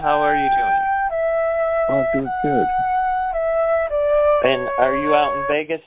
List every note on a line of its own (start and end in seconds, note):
0.00 1.10 G5
1.10 2.21 E5
2.23 3.33 F#5
3.33 3.88 E5
3.89 4.42 D5
4.42 5.53 C#5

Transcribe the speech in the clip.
How are you doing? Oh, I'm doing good. And are you out in Vegas